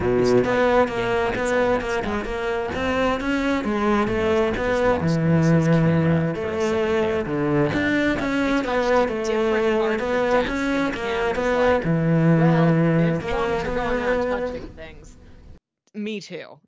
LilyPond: \new Staff \with { instrumentName = "cello" } { \time 4/4 \tempo 4 = 132 b,4 b4 ais4 b4 | ais8 gis8 ais4 c'4 cis'4 | gis4 a4 b4 e4~ | e2 a2 |
d4 d'4 cis'4 b4 | a2 b4 cis'4 | ais4 b4 e2~ | e4 ais4 b2 | }